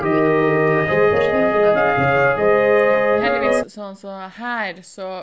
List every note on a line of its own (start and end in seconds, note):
0.00 0.85 D#3
0.00 0.86 G4
0.00 0.87 A#4
0.00 1.74 D#5
0.87 1.10 G#3
0.87 3.63 G#4
0.87 1.09 C5
1.10 1.31 A#3
1.10 1.30 C#5
1.30 1.52 C4
1.30 1.93 D#5
1.52 1.73 G#3
1.73 1.95 C#4
1.73 2.36 F5
1.96 2.36 C#3
1.96 2.38 C#5
2.36 3.21 G#3
2.36 3.23 C5
2.36 3.21 D#5
3.22 3.43 C#4
3.22 3.63 C#5
3.22 3.42 F5
3.42 3.63 B3
3.42 3.63 D#5